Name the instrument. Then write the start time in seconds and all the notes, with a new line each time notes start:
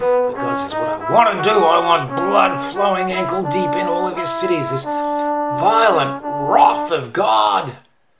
trombone
0.00 B3
0.36 C#4
0.70 D#4
0.99 E4
1.38 F#4
2.07 C#4
2.75 F#4
3.12 E4
3.43 D4
4.15 E4
4.83 D4
5.87 C#4
6.22 D4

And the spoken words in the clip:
where God says, What I want to do, I want blood flowing ankle deep in all of your cities. This violent wrath of God.